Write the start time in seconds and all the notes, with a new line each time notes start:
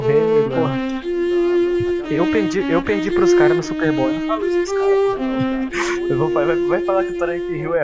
0.00 A3
0.50 C4
1.02 F4
2.04 D#4
2.59 C#4
2.85 D#4
3.09 F4
3.62 D#4
4.41 F4
4.66 G4
5.17 C4
5.71 F4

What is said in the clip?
o Henry, mano. Porra, Não, eu perdi, eu perdi pros caras no Super Bowl. Eu não falo isso dos caras, pô. não cara, pelo amor de Eu vou, Deus. vai, vai falar que o Tarek Hill é